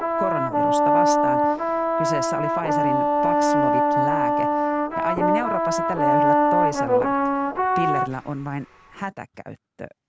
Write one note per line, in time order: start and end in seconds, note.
0.00 0.51 E4
0.51 1.57 D4
1.57 2.64 E4
2.66 4.90 D4
4.90 5.17 E4
5.19 5.42 D4
5.42 5.95 E4
5.96 6.73 D4
6.73 6.86 C#4
6.86 7.00 B3
7.02 7.55 C#4
7.56 8.09 F#4